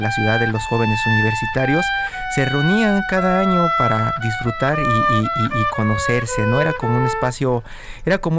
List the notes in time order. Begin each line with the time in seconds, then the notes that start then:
0.00 G5
0.54 A5
1.58 G5
2.12 F#5
3.16 E5
4.20 F#5
4.45 E5
4.72 D5
5.22 E5
5.49 D5
5.72 C#5
6.27 B4
6.81 A4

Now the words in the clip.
la ciudad, de los jóvenes universitarios, se reunían cada año para disfrutar y, conocerse, ¿no? Era como un espacio, era como